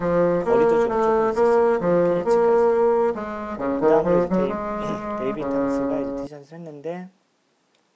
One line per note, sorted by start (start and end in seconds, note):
0.00 0.45 F3
0.45 0.88 A#3
0.88 1.33 A3
1.35 1.80 A#3
1.80 2.24 F3
2.24 3.13 A#3
3.14 3.58 G#3
3.58 3.80 C#3
3.80 4.02 D#3
4.03 4.25 F3
4.30 4.48 F#3
4.48 5.37 G#3
5.39 6.27 C#3